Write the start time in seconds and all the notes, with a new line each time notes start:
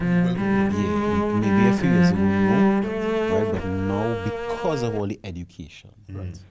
0.00 F3
0.37 G3
0.71 G#3
1.42 G3
1.81 F3
2.14 G3
2.82 A3
3.59 A#3